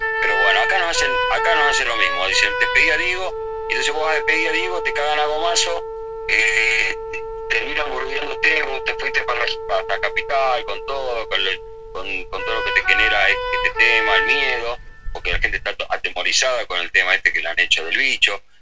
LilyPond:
\new Staff \with { instrumentName = "oboe" } { \time 4/4 \tempo 4 = 131 a'2 b'4 a'4 | cis''4 b'2 a'4~ | a'1~ | a'1~ |
a'1~ | a'1~ | a'2. b'4 | fis'4 b'4 a'2 | }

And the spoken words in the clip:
pero bueno, acá nos hacen, acá nos hacen lo mismo. Dicen, te pedí a Diego, y entonces vos vas a pedir a Diego, te cagan a gomazo, eh, terminan burbujeándote, vos te fuiste para la, capital con todo, con, con, todo lo que te genera este, este, tema, el miedo, porque la gente está atemorizada con el tema este que le han hecho del bicho,